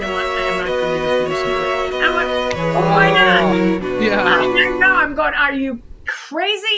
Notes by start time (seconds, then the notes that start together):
0.00 A#3 F#4 C#5 E5
0.65 B3 B4 D#5
1.25 A#3 C#5 E5
1.91 B3 B4 D#5
2.54 E3 G#4 C#5
3.17 F#3 F#4 A#4
3.48 E4
3.79 B2 D4 F#4 B4